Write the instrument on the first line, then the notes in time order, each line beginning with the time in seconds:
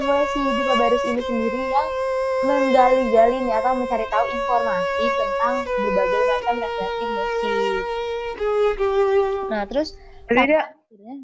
violin
0.00 C#5
1.19 C5
4.11 C#5
5.65 B4
6.41 A#4
8.38 G#4
8.77 G4